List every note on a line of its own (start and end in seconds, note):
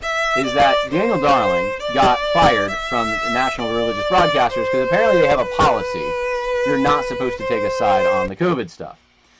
0.02 0.43 E5
0.43 0.88 D5
0.91 1.79 C5
1.79 2.68 D5
2.68 3.57 E5
3.59 4.48 D5
4.49 5.36 C5
5.36 7.38 B4
7.38 8.28 C5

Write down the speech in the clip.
is that Daniel Darling got fired from the National Religious Broadcasters because apparently they have a policy you're not supposed to take a side on the COVID stuff.